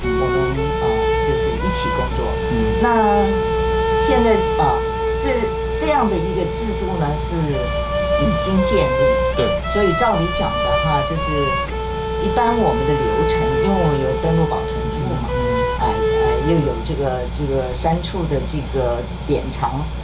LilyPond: \new Staff \with { instrumentName = "violin" } { \time 4/4 \tempo 4 = 114 fis'4 a'2 b'4 | a'1~ | a'1~ | a'2~ a'16 d''4.~ d''16~ |
d''16 c''4. d''8 e''4 d''8.~ | d''4~ d''16 cis''4 a'4.~ a'16~ | a'1~ | a'4 b'4 a'2 | }